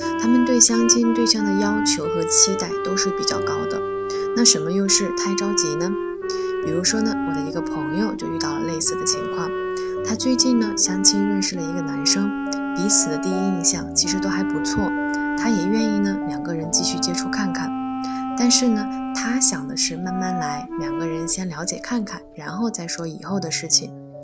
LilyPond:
\new Staff \with { instrumentName = "clarinet" } { \time 4/4 \tempo 4 = 90 e'4 f'8 e'8 d'4 a'4 | g'2.~ g'16 f'8.~ | f'4~ f'16 fis'4 cis'4 dis'8.~ | dis'16 e'4 fis'2 e'8.~ |
e'16 d'4 cis'2~ cis'8.~ | cis'4 d'2.~ | d'4 c'2.~ | c'2 b4 e'4 | }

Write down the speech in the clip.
她们对相亲对象的要求和期待都是比较高的。那什么又是太着急呢？比如说呢，我的一个朋友就遇到了类似的情况。她最近呢相亲认识了一个男生，彼此的第一印象其实都还不错，她也愿意呢两个人继续接触看看。但是呢，他想的是慢慢来，两个人先了解看看，然后再说以后的事情。